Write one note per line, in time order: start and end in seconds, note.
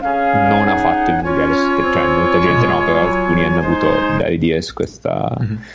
0.00 1.23 C#3
0.00 0.60 C#4
0.00 1.23 G#4
0.00 0.60 F5
0.61 1.21 D#4
0.61 1.21 F#5
1.21 1.81 C#4
1.21 3.63 F4
1.21 3.61 C#5
1.21 4.21 G#5
1.81 2.41 C4
2.43 3.00 G#3
3.00 3.60 F#3
3.61 4.21 G#3
3.61 4.22 D#4
3.61 4.21 C5